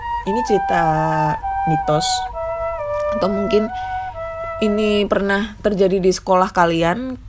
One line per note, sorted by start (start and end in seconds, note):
0.00 0.23 A#5
0.25 0.47 A5
0.47 0.93 G5
0.93 1.39 A5
1.42 1.83 G5
1.83 2.28 F#5
2.33 2.78 E5
2.78 3.22 D5
3.22 3.67 E5
3.67 4.12 F#5
4.13 5.05 E5